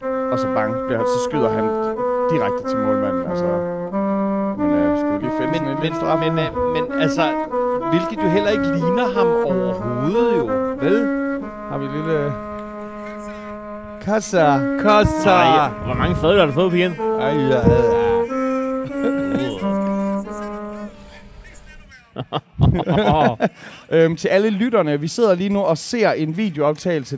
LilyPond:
\new Staff \with { instrumentName = "bassoon" } { \time 4/4 \tempo 4 = 92 c'4. b8 a4 b4 | c'4 f4 g4 d'4 | dis'4 e'4 b8 cis'8 dis'8 b8 | e'8 dis'8 cis'8 b8 ais8 fis8 gis8 ais8 |
c'8 cis'4 gis2~ gis8~ | gis2 cis'4 dis'4 | gis2 a4 ais4 | c'4 cis'4 g4 gis4 | }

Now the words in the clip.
Og så bang, bliver, så skyder han direkte til målmanden. Altså, jamen, øh, skal vi lige finde men, sådan en men, lille straf men, her? øh, men altså, hvilket jo heller ikke ligner ham overhovedet jo, vel? Har vi et lille... Kassa. Kossa! Ej, hvor mange fadøl har du fået på igen? Ej, ja, ja. Øhm, til alle lytterne, vi sidder lige nu og ser en videooptagelse.